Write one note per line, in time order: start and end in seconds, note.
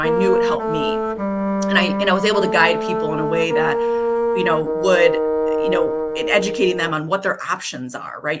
0.02 0.58 A#3
0.58 1.15 A3
1.17 2.30 G3
2.30 3.46 A3
3.49 4.62 A#3
4.62 6.93 D#3